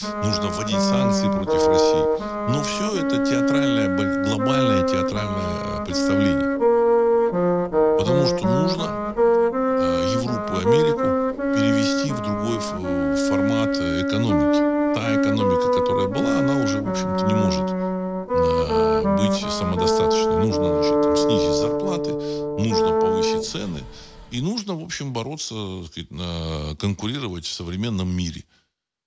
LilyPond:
\new Staff \with { instrumentName = "bassoon" } { \time 4/4 \tempo 4 = 82 gis4 g4 dis4 gis4 | cis'2 c'4 gis4 | cis'4 ais4 f8 dis8 f8 fis8 | gis8 ais8 c'4 gis8 ais8 c'8 cis'8~ |
cis'8 gis4 cis'2 d'8~ | d'8 cis'8 b4 cis'4 fis4~ | fis4 b8 a8 g8 gis8 a4 | d2. a4 | }